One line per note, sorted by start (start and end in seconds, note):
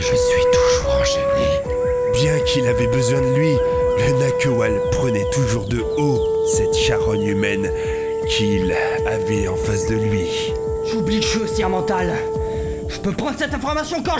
0.00 0.81 B4
0.81 1.64 C#5
1.64 5.75 B4
5.76 13.15 A4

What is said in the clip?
je suis toujours enchaîné? Bien qu'il avait besoin de lui, le Nakewal prenait toujours de haut cette charogne humaine qu'il avait en face de lui. J'oublie que je suis aussi un mental Je peux prendre cette information quand